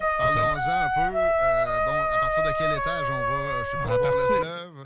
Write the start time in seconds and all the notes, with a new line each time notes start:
0.00 D#5
0.55 F#5
1.12 E5
1.65 D#5
2.75 C#5
3.88 B4